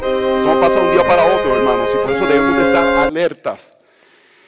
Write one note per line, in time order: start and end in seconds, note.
0.00 1.05 C4
0.00 1.04 G4
0.00 2.07 C5
0.00 2.07 D#5
1.04 2.08 G#3
1.04 3.09 G#4
2.07 3.09 C#4
2.07 2.59 C#5
2.07 3.09 F5
2.59 3.09 C5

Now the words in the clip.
Eso no pasa de un día para otro, hermanos, y por eso debemos de estar alertas.